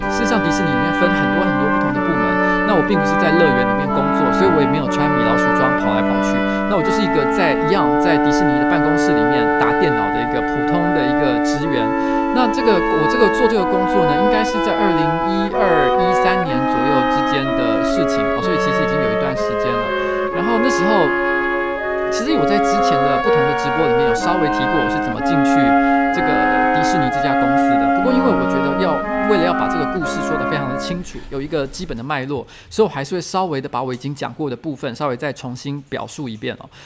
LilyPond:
<<
  \new Staff \with { instrumentName = "flute" } { \time 4/4 \tempo 4 = 62 b'4. c''8 d''4 b'4 | a'4 d''4 e''2 | fis''1 | a''2 fis''4 gis''4 |
fis''4 gis''4 e''4 dis''4~ | dis''8 cis''2 dis''8 f''4 | fis''2 f''4 fis''4 | f''4 dis''2 cis''4 | }
  \new Staff \with { instrumentName = "oboe" } { \time 4/4 g'2 a'4 g'4 | e'4 a'4 b'4 a'4~ | a'1~ | a'4 cis''4 b'2 |
dis''8 cis''8 dis''4. cis''4. | c''4 gis'2 cis''4~ | cis''4 c''4 gis'2~ | gis'4 ais'4 gis'8 fis'8 f'4 | }
  \new Staff \with { instrumentName = "clarinet" } { \time 4/4 d'1 | cis'4 d'2 cis'4 | d'1 | e'2 dis'4 e'4 |
fis'4 dis'4 e'8 gis'8 a'4 | gis'8 fis'8 f'4. fis'8 gis'4 | ais'4 dis'4 cis'4 dis'4 | cis'2 c'4 gis4 | }
  \new Staff \with { instrumentName = "bassoon" } { \time 4/4 g,4 g4 fis4 g4~ | g4 fis4 g4 a4 | d2. d'4 | cis'4 a4 b4 e'4 |
b4 c'4 cis'4 fis4 | gis4 cis2 cis'8 c'8 | ais4 gis4 cis'4 c'4 | cis'4 fis4 gis4 cis4 | }
>>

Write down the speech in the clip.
事实上，迪士尼里面分很多很多不同的部门。那我并不是在乐园里面工作，所以我也没有穿米老鼠装跑来跑去。那我就是一个在一样在迪士尼的办公室里面打电脑的一个普通的一个职员。那这个我这个做这个工作呢，应该是在二零一二一三年左右之间的事情啊，所以其实已经有一段时间了。然后那时候。其实我在之前的不同的直播里面有稍微提过我是怎么进去这个迪士尼这家公司的。不过因为我觉得要为了要把这个故事说得非常的清楚，有一个基本的脉络，所以我还是会稍微的把我已经讲过的部分稍微再重新表述一遍哦。